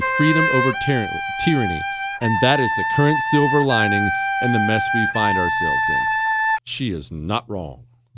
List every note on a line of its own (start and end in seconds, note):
0.00 0.72 C5
0.72 2.19 G5
2.20 3.67 A5
3.68 5.14 G5
5.14 6.59 A5